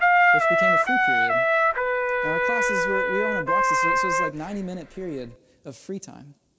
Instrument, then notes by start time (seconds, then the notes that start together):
trumpet
0.00 F5
0.40 E5
0.86 F#5
1.29 E5
1.76 B4
3.46 C5